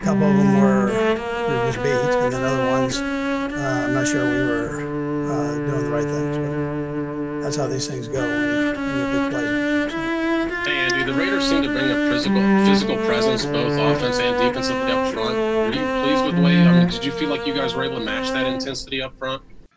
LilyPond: \new Staff \with { instrumentName = "cello" } { \time 4/4 \tempo 4 = 103 g4. a8 ais4 b4 | c'4 cis'4 d'2 | d1~ | d2 d'4 cis'4 |
d'4 e'4 f'4 cis'4 | d'4 g4 a4 d4 | b4 c'4 a4 c'4 | f4 ais2 c'4 | }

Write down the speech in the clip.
couple of them were we were just beat, and then other ones, uh, I'm not sure we were uh, doing the right things. But that's how these things go when when you have big plays on you. So. Hey Andy, the Raiders seem to bring a physical physical presence both offense and defensively up front. Were you pleased with the way? I mean, did you feel like you guys were able to match that intensity up front?